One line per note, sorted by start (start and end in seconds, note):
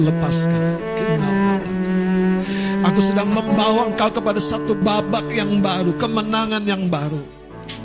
0.04 0.79 E3
0.79 1.19 A3
1.19 1.59 G3
1.63 2.44 F#3
2.45 3.25 G3
3.25 4.07 A3
4.08 6.48 D3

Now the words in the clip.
lepaskan. Kinamata. Aku sedang membawa engkau kepada satu babak yang baru, kemenangan yang baru.